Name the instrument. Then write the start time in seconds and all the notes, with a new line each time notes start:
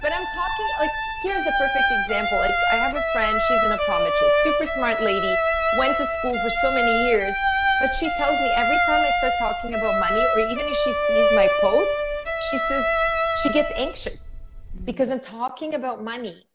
violin
0.00 A5
1.28 G5
2.08 F5
2.95 E5
3.78 D5
4.66 E5
6.32 F5
7.19 G5
8.04 F5
9.71 E5
10.56 D5
12.25 E5